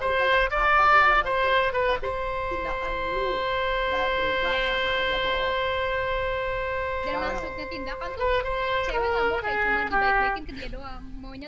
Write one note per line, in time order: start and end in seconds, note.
0.00 0.50 C5
0.50 1.24 D5
1.24 1.72 C5
1.72 1.97 B4
2.02 8.19 C5
8.19 8.43 B4
8.43 8.92 C5
8.92 9.42 A#4
9.42 9.91 G#4
9.91 10.40 G4